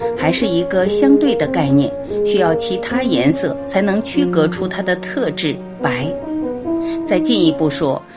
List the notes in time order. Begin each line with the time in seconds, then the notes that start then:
0.00 A#3
0.19 C4
0.40 C#4
0.83 G#3
1.25 A#3
1.45 C4
1.66 C#4
2.09 G#3
2.47 A#3
2.90 C4
3.31 C#4
4.14 F3
4.56 F#3
5.79 B3
6.01 C#4
6.22 D#4
6.42 B3
6.64 E4
7.05 D#4
7.44 C#4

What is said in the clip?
还是一个相对的概念，需要其他颜色才能区隔出它的特质白。再进一步说，